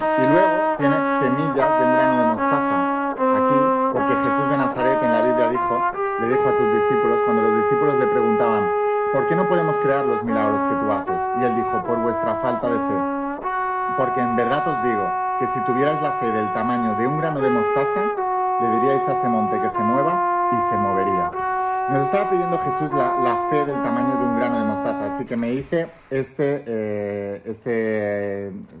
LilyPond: \new Staff \with { instrumentName = "trombone" } { \time 4/4 \tempo 4 = 76 dis'4 cis'4 dis'4 cis'4 | c'4 cis'4 dis'4 f'8 g'8 | gis'1~ | gis'4 cis'4 fis'4 e'4 |
cis'4 fis'2.~ | fis'2 gis'4 fis'4~ | fis'4 f'2 fis'4~ | fis'4 f'4 cis'2 | }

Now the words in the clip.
y luego tiene semillas de un grano de mostaza, aquí, porque Jesús de Nazaret en la Biblia dijo, le dijo a sus discípulos, cuando los discípulos le preguntaban, ¿por qué no podemos crear los milagros que tú haces? Y él dijo, por vuestra falta de fe. Porque en verdad os digo que si tuvierais la fe del tamaño de un grano de mostaza, le diríais a ese monte que se mueva y se movería. Nos estaba pidiendo Jesús la, fe del tamaño de un grano de mostaza, así que me hice este, eh, este